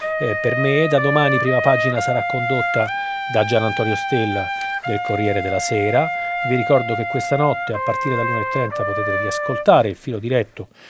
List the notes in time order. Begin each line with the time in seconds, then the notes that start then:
0.00 D#5
0.96 D5
1.45 D#5
1.96 F5
2.87 G5
4.83 F5
7.73 C5
8.71 D5